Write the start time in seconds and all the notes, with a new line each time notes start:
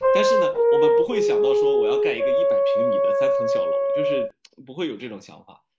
0.00 C5
0.55 A#4
1.10 G#4
2.17 C#5